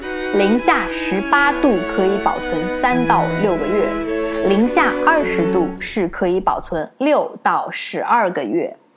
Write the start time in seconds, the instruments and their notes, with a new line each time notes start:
0.00 cello D#4, viola F#4, violin B4 F#5
0.57 cello E4, viola E4, violin G#5
0.88 cello D#4
1.16 cello C#4, violin C#5
1.42 cello B3
1.72 cello A3, violin F#5
2.29 cello B3, viola D#4, violin B4
2.89 cello E3, viola E4, violin G#5
3.18 viola D#4, violin F#5
3.47 cello G#3, viola E4, violin E5
4.01 cello A3, violin A4 C#5
4.61 cello B3, viola D4, violin F#4 B4
5.18 cello F#3, viola C#4, violin A4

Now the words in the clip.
零下十八度可以保存三到六个月，零下二十度是可以保存六到十二个月。